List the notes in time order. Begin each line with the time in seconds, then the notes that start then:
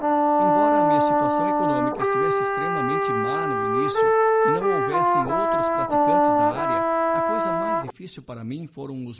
0.00 D4
1.99 G4
3.94 A4
4.61 G4
4.92 F4
5.28 E4
5.89 D4
6.55 E4